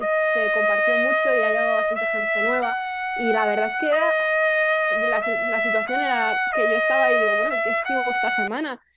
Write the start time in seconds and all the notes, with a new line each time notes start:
0.00 D#5
1.95 E5
2.62 F#5
3.91 D#5
5.21 E5
5.87 F#5
6.52 D#5
7.50 E5
7.85 F#5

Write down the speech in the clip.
se compartió mucho y ha llegado bastante gente nueva. Y la verdad es que era la, la, situación era que yo estaba y digo, bueno, ¿qué escribo esta semana?